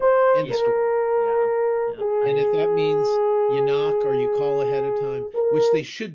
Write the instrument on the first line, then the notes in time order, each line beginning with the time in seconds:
horn
0.00 C5
0.50 A#4
1.98 G#4
5.34 A#4